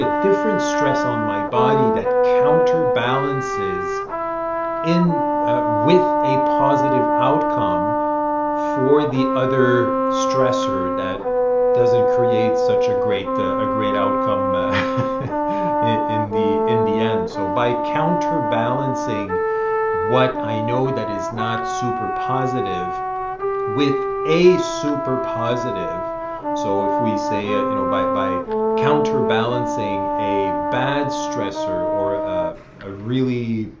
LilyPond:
\new Staff \with { instrumentName = "trombone" } { \time 4/4 \tempo 4 = 59 d'4. a8 b4 g'4 | e'4 d'2.~ | d'4 c'2 b4~ | b4 c'2 d'4 |
a4 d'2 a'4 | d'8 e'8 fis'2 g'4 | e'2 d'4 c'4 | a4 d'2 dis'4 | }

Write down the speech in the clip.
a different stress on my body that counterbalances in uh, with a positive outcome for the other stressor that doesn't create such a great uh, a great outcome uh, in the in the end. So by counterbalancing what I know that is not super positive with a super positive. So if we say, uh, you know, by, by counterbalancing a bad stressor or a, a really,